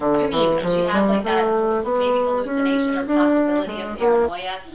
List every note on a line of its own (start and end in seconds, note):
0.00 0.29 D3
0.31 0.61 E3
0.62 0.92 F3
0.92 1.22 G3
1.23 1.83 A3
1.83 2.44 B3
2.45 3.06 C#4
3.06 3.66 D4
3.66 3.97 G#3
3.99 4.29 A#3